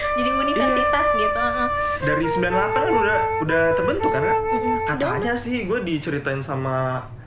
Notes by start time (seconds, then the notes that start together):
0.00 D5
2.00 C5
2.22 A#4
2.49 A4
3.46 B4
3.98 A4